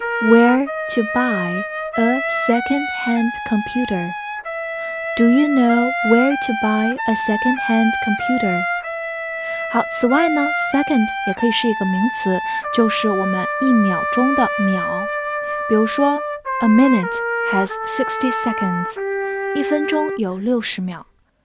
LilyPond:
\new Staff \with { instrumentName = "trumpet" } { \time 4/4 \tempo 4 = 95 ais'4 dis''2 e''4 | fis''4 gis''2 e''4~ | e''4 f''4 g''4 a''4 | g''4 f''4 e''2 |
f''4 g''4 a''2 | d''1~ | d''2 c''4 ais'4 | a'2 g'2 | }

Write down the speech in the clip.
where to buy a second-hand computer？Do you know where to buy a second-hand computer？好，此外呢，second 也可以是一个名词，就是我们一秒钟的秒。比如说，a minute has sixty seconds，一分钟有六十秒。